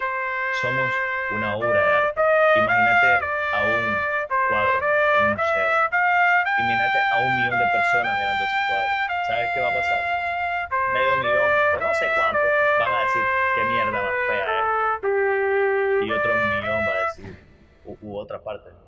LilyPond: \new Staff \with { instrumentName = "trumpet" } { \time 4/4 \tempo 4 = 112 c''2. d''4 | dis''4 f''4 d''2 | c''4 d''4 e''4 f''4 | g''2 f''4 g''4~ |
g''4 f''2. | c''4 d''4 e''4 d''4 | c''2 b'4 a'4 | g'2 d''4 e''4 | }